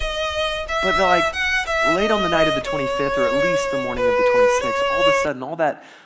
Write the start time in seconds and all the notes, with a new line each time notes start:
0.00 D#5
0.68 E5
1.32 F#5
1.66 E5
1.98 D#5
2.64 C#5
3.96 B4
4.60 C#5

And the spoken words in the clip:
But they're like late on the night of the 25th, or at least the morning of the 26th, all of a sudden, all that